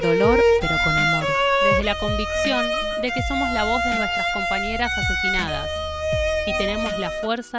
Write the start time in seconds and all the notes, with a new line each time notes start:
0.00 A#4
0.61 F5
1.21 C#5
1.83 D#5
3.07 F5
4.83 F#5
5.47 D#5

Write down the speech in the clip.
dolor, pero con amor. Desde la convicción de que somos la voz de nuestras compañeras asesinadas y tenemos la fuerza